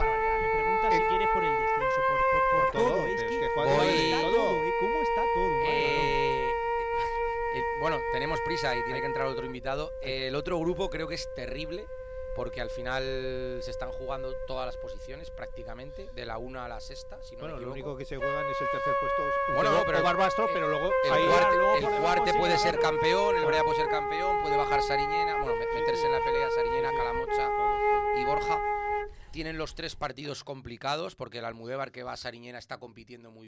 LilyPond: \new Staff \with { instrumentName = "flute" } { \time 4/4 \tempo 4 = 66 a'2 c''4 ais'4~ | ais'1~ | ais'2~ ais'8 c''4.~ | c''1~ |
c''1 | cis''2. c''4 | gis'4 ais'4~ ais'16 gis'4.~ gis'16 | ais'2 gis'2 | }